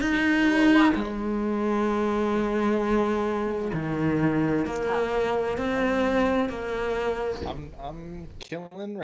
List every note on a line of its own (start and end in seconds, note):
0.00 0.92 D#4
0.94 3.71 G#3
3.73 4.65 D#3
4.65 5.57 A#3
5.57 6.49 C4
6.49 7.41 A#3